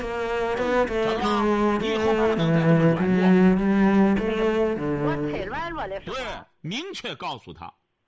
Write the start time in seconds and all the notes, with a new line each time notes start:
0.00 A#3
0.58 B3
0.88 A3
1.21 G#3
1.80 A3
2.37 E3
2.98 F#3
3.57 G3
4.18 A3
4.76 D3